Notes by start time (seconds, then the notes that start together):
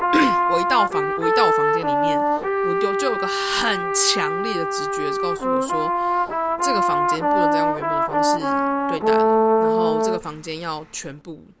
0.00 F4
0.91 G4
1.21 A4
1.81 D4
2.43 G4
5.40 C4
5.68 F4
6.29 E4
6.59 F4
7.19 D4
7.80 E4
8.11 D4
8.39 C#4
9.01 A3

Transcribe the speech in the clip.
我一到房，我一到我房间里面，我就就有个很强烈的直觉告诉我说，这个房间不能再用原本的方式对待了，然后这个房间要全部